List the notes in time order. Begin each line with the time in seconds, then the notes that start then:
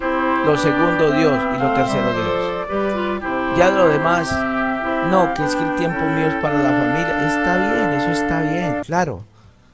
0.00 C4 E4 G4 C5
0.50 B3 D4 D5
1.06 C4 E5
1.33 B3
1.58 A3 C5 F5
1.86 G3 E5
2.12 F3 A4 D5
2.68 G3 G4 B4
2.93 F4
3.20 C3 E4 G4 C5
4.26 C4 E5
4.80 C4 E4
5.11 F5
5.35 B3 D4 G5
5.88 C#4 E4 A4
6.42 D4 F5
7.49 D3
8.60 D4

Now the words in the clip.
Lo segundo, Dios. Y lo tercero, Dios. Ya lo demás, no, que es que el tiempo mío es para la familia. Está bien, eso está bien, claro.